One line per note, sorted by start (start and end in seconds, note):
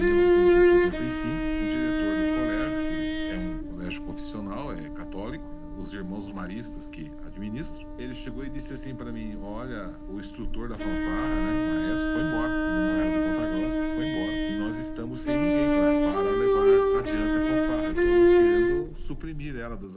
0.00 0.90 F4
0.92 3.60 D#4
3.60 10.77 D4
10.79 15.25 D#4
15.25 16.13 D4
16.13 17.03 G4
17.04 17.94 D#4
17.95 18.84 F4